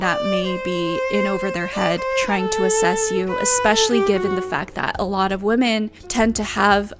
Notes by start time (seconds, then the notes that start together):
0.00 D5
0.43 C5
1.73 D5
1.97 C5
2.27 A#4
2.37 A4
3.27 B4
3.70 A4
3.91 G4
4.13 F#4